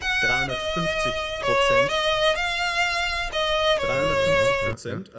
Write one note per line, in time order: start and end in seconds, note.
0.01 0.48 F#5
0.48 1.42 D#5
1.42 1.89 C#5
1.89 2.35 D#5
2.35 3.30 F5
3.32 3.78 D#5
3.78 4.72 C#5